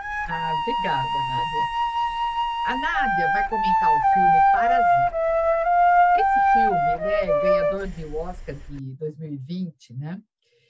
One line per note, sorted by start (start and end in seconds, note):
0.00 0.27 G#5
0.29 2.94 A#5
2.94 3.47 G5
3.50 4.03 A5
4.03 4.56 G5
4.56 5.09 F5
5.11 5.63 E5
5.63 6.17 F5
6.17 6.70 G5
6.70 6.97 F5
6.97 7.24 D#5
7.25 7.79 D5